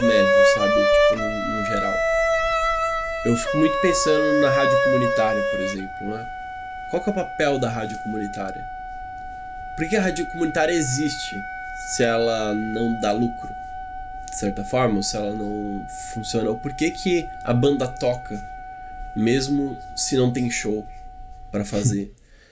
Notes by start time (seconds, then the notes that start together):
0.00 C#5
0.57 D5
1.17 E5
3.46 C#5
5.77 F#5